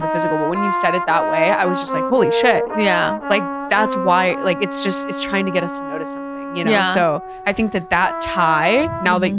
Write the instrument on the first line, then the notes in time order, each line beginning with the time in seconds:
trombone
0.00 D#4
0.54 F4
1.08 D#4
1.61 C#4
1.87 C4
2.15 A#3
2.70 D#4
3.20 C#4
3.75 C4
4.30 C#4
6.95 F#4
8.02 E4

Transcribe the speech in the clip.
the physical. But when you said it that way, I was just like, holy shit! Yeah. Like that's why like it's just it's trying to get us to notice something you know Yeah. so i think that that tie now that Mhm.